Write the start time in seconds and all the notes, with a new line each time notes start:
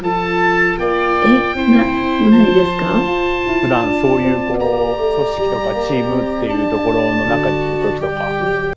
0.00 F3 F4 A4 A5
0.78 A#3 D5 G5
1.53 C4 E4 C5
2.30 F3 F4 A5
3.05 F4
3.46 E4
3.80 D4 D5
4.21 C4
4.59 A#3 G4 A#5
4.97 A3
5.37 G3
5.73 A#3
6.11 C4
6.48 D4 A5
7.24 D3 F#4
8.00 G3 G4 G5
8.39 F#3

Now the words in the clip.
え、な、何ですか？普段そういうこう、組織とかチームっていうところの中にいるときとか、